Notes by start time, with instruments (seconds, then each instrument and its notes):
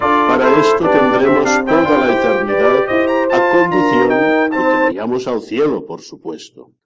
0.00 tuba D4, trombone F4, horn A4, trumpet D5
0.38 tuba A3, trombone E4, trumpet C5
0.82 tuba B3, trombone D4, horn G4, trumpet D5
1.23 tuba C4, trombone C4, trumpet E5
1.42 trombone D4, trumpet F5
1.65 trombone E4, horn C5, trumpet G5
1.83 tuba D4, trombone F4, horn B4
2.06 tuba E4, trombone G4, horn C5
2.25 tuba F4
2.46 tuba G4, horn B4, trumpet D5
2.86 tuba E4, horn C5, trumpet D#5
3.07 trumpet A#5
3.29 trombone F4, tuba F4, trumpet A5
3.70 tuba D4, horn A#4, trumpet A#5
4.07 trombone D#4, tuba D#4, trumpet G5
4.51 trombone C4, horn C5, trumpet A5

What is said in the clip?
Para esto tendremos toda la eternidad a condición de que vayamos al cielo, por supuesto.